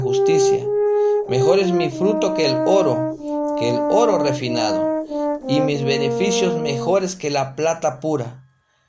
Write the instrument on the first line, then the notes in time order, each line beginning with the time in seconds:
horn
0.00 G4
0.60 G#4
1.26 G4
1.58 F4
1.89 D#4
3.17 D4
4.42 D#4
5.08 D4
5.41 C4
5.71 A#3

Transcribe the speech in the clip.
justicia. Mejor es mi fruto que el oro, que el oro refinado, y mis beneficios mejores que la plata pura.